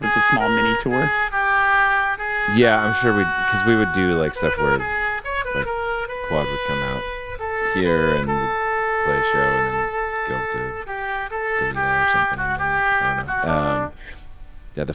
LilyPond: \new Staff \with { instrumentName = "oboe" } { \time 4/4 \tempo 4 = 138 gis'4 ais'4 gis'4 g'4~ | g'4 gis'4 fis'2~ | fis'2 b'8 ais'8 gis'4 | cis''8 b'8 ais'4 b'2~ |
b'4 a'4 b'4 a'4~ | a'1~ | a'4 g'4 a'4 g'4~ | g'8 fis'8 g'4. fis'8 d'4 | }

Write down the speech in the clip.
was a small mini tour? Yeah, I'm sure we because we would do like stuff where like Quad would come out here and we'd play a show and then go to Goleta or something and I don't know. Um yeah, the